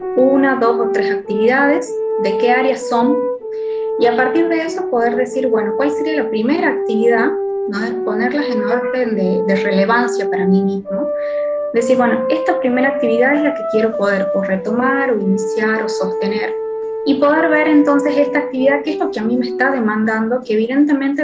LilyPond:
\new Staff \with { instrumentName = "horn" } { \time 4/4 \tempo 4 = 97 fis'4 g'4 a'8 b'8 a'4~ | a'8 b'4 a'2 fis'8 | gis'8 a'2 g'4.~ | g'8 fis'4 b'4 a'4. |
g'4. d''4. c''4~ | c''8 d''4 e''4 d''4 b'8~ | b'8 a'2.~ a'8 | b'2 a'8 g'8 fis'4 | }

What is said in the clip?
una, dos o tres actividades, de qué áreas son, y a partir de eso poder decir, bueno, ¿cuál sería la primera actividad? ¿No? Ponerlas en orden de, relevancia para mí mismo. Decir, bueno, esta primera actividad es la que quiero poder o retomar o iniciar o sostener y poder ver entonces esta actividad, qué es lo que a mí me está demandando, que evidentemente